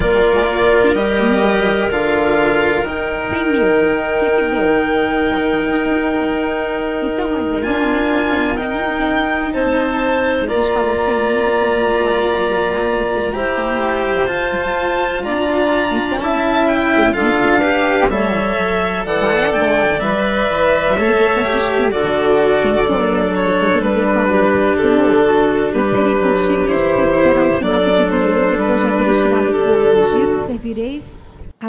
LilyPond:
<<
  \new Staff \with { instrumentName = "violin" } { \time 4/4 \tempo 4 = 63 d''4 dis''4 f''4 g''4~ | g''1 | gis''4 g''4 a''4 ais''4~ | ais''2. a''4 |
ais''4 a''8 g''8 f''4 e''4 | fis''8 g''8 e''2 d''4~ | d''8 cis''8 b'4 a'4 b'4 | c''4 d''8 c''8 b'4 a'4 | }
  \new Staff \with { instrumentName = "clarinet" } { \time 4/4 ais'1~ | ais'1~ | ais'2 c''4 d''4~ | d''2 c''2 |
d''4 e''4 a'8 b'8 cis''4 | d''2 cis''4 a'4~ | a'4. g'4 fis'8 g'4~ | g'4 a'4. g'4 fis'8 | }
  \new Staff \with { instrumentName = "cello" } { \time 4/4 f'4 g'4 f'4 dis'4~ | dis'1 | f'4 dis'2 f'4~ | f'2 g'4 f'4~ |
f'4 e'4 f'8 g'8 a'4~ | a'4 b'4 a'8 g'8 fis'4 | d'1 | e'4 d'2. | }
  \new Staff \with { instrumentName = "bassoon" } { \time 4/4 ais4 g4 d4 dis4~ | dis2 dis'2 | d'4 dis'4 c'4 ais4~ | ais2 e'4 f'4 |
d'4 cis'4 d'4 g8 fis8 | e8 d8 g8 e8 a4 d4 | fis4 g4 d4 g8 fis8 | e4 fis4 g4 d4 | }
>>